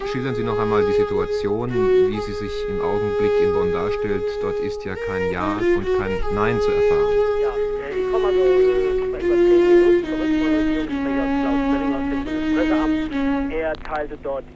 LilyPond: \new Staff \with { instrumentName = "viola" } { \time 4/4 \tempo 4 = 142 gis'1 | fis'4 gis'2.~ | gis'2.~ gis'8. ais'16~ | ais'8. dis'8 f'8 fis'8 ais'8 gis'4~ gis'16~ |
gis'2~ gis'8. fis'4~ fis'16~ | fis'4.~ fis'16 f'2 dis'16~ | dis'4.~ dis'16 cis'2~ cis'16~ | cis'4 dis'2 cis'4 | }